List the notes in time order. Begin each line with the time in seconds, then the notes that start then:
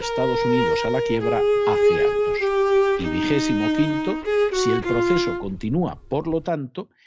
0.00 A#4
1.19 G#4
2.39 G4
3.03 D#4
4.24 G#4
4.52 F#4
4.84 F4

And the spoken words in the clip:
Estados Unidos a la quiebra hace años. Y vigésimo quinto, si el proceso continúa, por lo tanto,